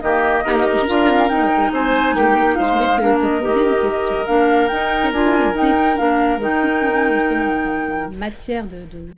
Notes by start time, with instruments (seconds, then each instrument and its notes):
0.00 bassoon D#3, clarinet A#3, oboe G4, flute D#5
0.44 bassoon D#4, clarinet G4, oboe A#4
0.86 bassoon D4, clarinet F4, flute F5
1.28 bassoon D#4, clarinet D#4, flute G5
1.72 bassoon C4, oboe C5, flute G#5
2.14 bassoon A#3, oboe G4, flute G5
2.54 bassoon G#3, oboe C5, flute F5
2.99 bassoon A#3, clarinet D4, oboe A#4
3.21 flute D#5
3.41 bassoon D#3, clarinet G4
4.26 bassoon A#3, clarinet D4, flute F5
4.67 bassoon D#4, clarinet D#4, flute G5
5.12 bassoon D4, clarinet F4, flute G#5
5.53 clarinet D#4, bassoon D#4, flute G5
5.96 bassoon A#3, clarinet D4, flute F5
6.38 bassoon D#3, clarinet D#4, flute G5